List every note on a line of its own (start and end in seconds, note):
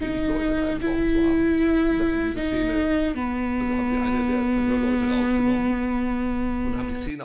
0.00 0.79 D#4
0.81 2.36 E4
2.36 3.15 D#4
3.15 7.09 B3